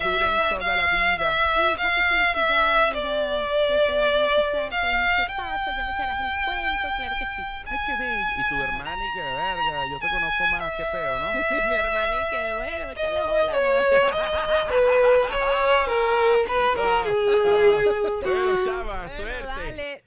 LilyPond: \new Staff \with { instrumentName = "violin" } { \time 4/4 \tempo 4 = 102 e''4 f''4 e''4 f''4 | e''4 d''2. | f''4 g''2.~ | g''4 gis''2 ais''4~ |
ais''4 gis''4 e''2~ | e''2 dis''4 cis''4 | dis''4 b'4 cis''4 ais'4 | b'8 ais'8 gis'2 fis'4 | }